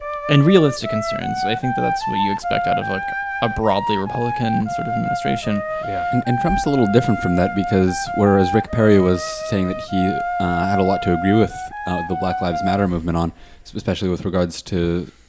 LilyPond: \new Staff \with { instrumentName = "flute" } { \time 4/4 \tempo 4 = 149 d''2 e''4 fis''4 | g''4 a''4 f''4 g''4~ | g''4 ais''4 gis''4 g''8 f''8~ | f''4. dis''4 f''4 g''8~ |
g''8 f''2. g''8 | f''8 g''4 dis''2~ dis''8~ | dis''8 f''2.~ f''8~ | f''8 fis''8 gis''4 fis''4 f''4 | }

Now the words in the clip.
and realistic concerns. I think that that's what you expect out of like a broadly Republican sort of administration. Yeah. And, and Trump's a little different from that because whereas Rick Perry was saying that he uh, had a lot to agree with uh, the Black Lives Matter movement on, especially with regards to